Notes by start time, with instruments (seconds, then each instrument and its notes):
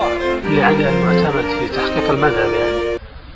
0.00 viola A#3, cello A#3, violin F4 D5
0.18 cello A3, viola C4, violin C5
0.41 cello G3, viola D4, violin G4 A#4
0.64 violin A#4
0.86 cello F3, viola F4, violin C5
1.05 viola C4, violin A4
1.27 cello A#3, viola D4, violin A#4
1.69 cello C4, violin G4 D#5
1.75 viola D#4
1.97 violin A4
2.12 cello A#3, viola F4, violin A#4 D5